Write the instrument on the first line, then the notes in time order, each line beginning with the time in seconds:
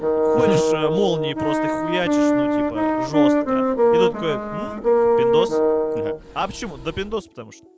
bassoon
0.00 D#3
1.34 D#4
2.03 D4
2.74 D#4
3.12 D4
3.45 C4
3.76 A#3
4.13 G#3
4.83 A#3
5.48 D#3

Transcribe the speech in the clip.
Ходишь э, молнией просто хуячишь, ну типа жестко. И тут такой, м? Пиндос? А почему? Да пиндос, потому что.